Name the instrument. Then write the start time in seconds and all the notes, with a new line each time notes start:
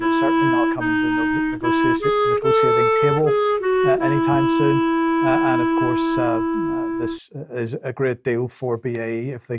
clarinet
0.00 E4
0.77 D#4
1.60 E4
1.99 G#4
2.41 A4
3.23 G#4
3.60 F#4
3.97 E4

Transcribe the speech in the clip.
They're certainly not coming to the negotiating, negotiating table uh, anytime soon. Uh, and of course, uh, uh this is a great deal for BAE if they